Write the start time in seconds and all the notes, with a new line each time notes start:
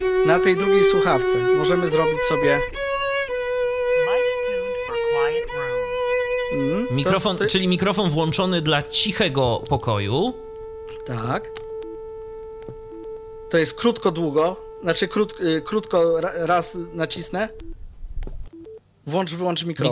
0.00 F#4
0.55 G4
1.09 F#4
1.90 A#4
2.14 B4
2.74 C#5
3.28 B4
4.89 A#4
5.48 B4
7.08 A4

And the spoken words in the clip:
na tej drugiej słuchawce możemy zrobić sobie Mic tuned for quiet room. mm, Mikrofon, jest- czyli mikrofon włączony dla cichego pokoju. Tak. To jest krótko, długo. Znaczy krót, y, krótko ra, raz nacisnę. Włącz, wyłącz mikrofon.